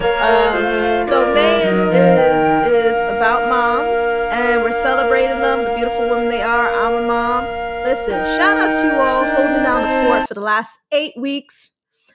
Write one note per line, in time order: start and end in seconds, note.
0.00 0.53 A#3
0.00 0.52 A#4
0.00 0.51 C#5
0.00 1.06 F5
0.51 1.07 A3
0.51 1.60 F4
0.51 1.05 C5
1.06 1.32 A#3
1.06 9.73 A#4
1.06 1.60 D5
1.32 1.59 G#3
1.63 1.89 F#3
1.63 2.71 D#4
1.63 1.91 D#5
1.89 2.16 F3
1.89 2.15 F5
2.15 2.69 D#3
2.15 2.69 G5
2.69 8.09 A#3
2.69 8.11 D4
2.69 8.10 F5
8.10 10.26 D#4
8.10 9.18 D#4
8.10 9.72 G5
9.18 9.72 D4
9.73 10.26 C4
9.73 10.26 C5
9.73 10.26 A5